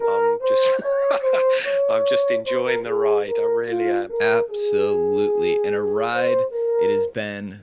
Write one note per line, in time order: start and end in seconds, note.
0.00 0.40 A#4
0.40 0.81 C5
0.81 1.21 C#5
1.21 1.62 C5
1.62 2.44 C#5
2.45 2.65 C5
2.65 2.85 A#4
2.86 3.27 G#4
3.27 3.66 A#4
3.66 4.07 F4
4.09 4.48 A#4
4.48 6.12 G#4
6.12 6.51 C5
6.51 7.12 A#4